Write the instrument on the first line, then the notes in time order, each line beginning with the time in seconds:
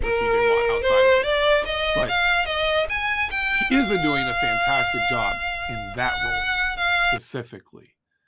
violin
0.02 A#4
0.81 C5
1.23 D5
1.65 D#5
2.08 F5
2.45 D#5
2.89 G#5
3.30 G5
3.70 F5
5.97 F#5
6.76 F5